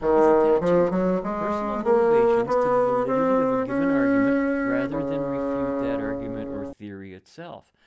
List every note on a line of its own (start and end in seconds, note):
0.01 0.60 D#3
0.60 0.90 F3
0.90 1.21 F#3
1.23 1.83 G#3
1.83 2.45 A#3
2.46 3.06 B3
3.06 3.67 C4
3.67 4.89 C#4
4.90 6.73 C#3